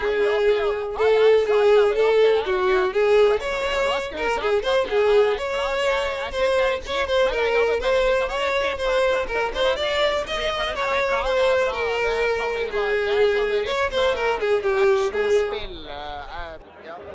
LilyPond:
\new Staff \with { instrumentName = "violin" } { \time 4/4 \tempo 4 = 123 gis'2 a'4 gis'4 | a'4 fis'4 gis'4 cis''4~ | cis''8 ais'8 gis'8 c''8 gis'4 cis''4~ | cis''4 c''4 cis''8 c''8 ais'4 |
c''4 cis''4 c''4 ais'8 c''8 | d''4 dis''4 cis''4 c''4 | ais'2 gis'2 | cis''8 c''8 ais'8 gis'8 g'4 gis'4 | }